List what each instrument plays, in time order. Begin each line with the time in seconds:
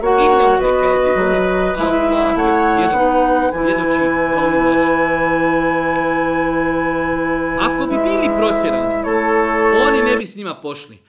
0.00 bassoon A#3, clarinet F#4, oboe C#5, flute F#5
0.59 bassoon B3, oboe B4, flute D#5
1.15 bassoon F#3
1.75 bassoon G#3, clarinet E4, flute E5
2.34 bassoon A3, oboe C#5, flute F#5
2.91 bassoon B3, clarinet D#4, oboe B4
3.51 bassoon E3, clarinet E4, flute G#5
7.89 bassoon G#3, flute E5
9.03 bassoon A3, oboe A4, flute C#5